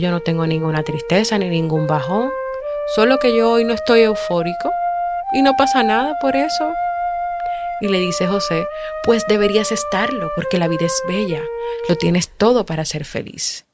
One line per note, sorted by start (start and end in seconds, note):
0.00 1.74 A#4
1.74 2.61 C5
2.61 3.47 D5
3.47 4.34 D#5
4.36 5.21 F5
5.21 6.08 G5
6.09 7.83 F5
7.83 8.68 D5
8.68 9.55 D#5
9.55 10.42 D5
10.42 11.28 C5
11.28 12.15 A#4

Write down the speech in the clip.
yo no tengo ninguna tristeza ni ningún bajón, solo que yo hoy no estoy eufórico y no pasa nada por eso. Y le dice José, pues deberías estarlo, porque la vida es bella, lo tienes todo para ser feliz.